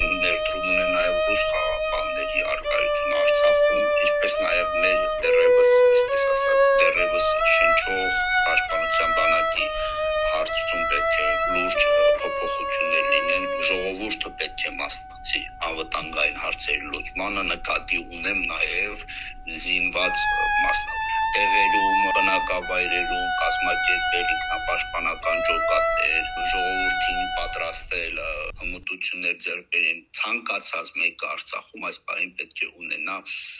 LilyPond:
\new Staff \with { instrumentName = "violin" } { \time 4/4 \tempo 4 = 69 dis''2. d''4~ | d''4 dis''4 b'4 cis''4 | dis''8 e''8 fis''4 e''4 dis''4 | e''4. d''8 cis''2 |
fis''1~ | fis''2. gis''4 | a''2 fis''2~ | fis''4 e''4 fis''2 | }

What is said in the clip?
ներդրում ունե նաև ռուս խաղաղապահների արկայությունը Արցախում, ինչպես նաև մեր դերևս, այսպես ասած, դերևս շնչող պաշտպանության բանակի հարցում պետք է լուրջ փոփոխություններ լինեն ժողովուրդը պետք է մասնակցի անվտանգային հարցերի լուծմանը նկատի ունեմ նաև զինված մասնավոր տեղերում բնակավայրերում կազմակերպել ինքնապաշտպանական ջոկատներ ժողովրդին պատրաստել հմտություններ ձեռք բերեն ցանկացած մեկը Արցախում այս բանին պետք է ունենա